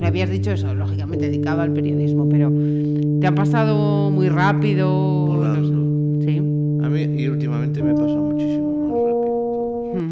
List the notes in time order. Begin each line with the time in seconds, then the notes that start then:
0.00 G2
1.12 D3
7.79 D4
8.89 A#3